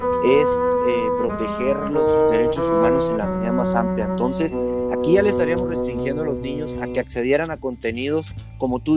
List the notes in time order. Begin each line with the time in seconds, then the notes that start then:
0.00 B3
1.27 G#3
1.92 D#3
2.54 E3
3.21 F#3
4.48 B2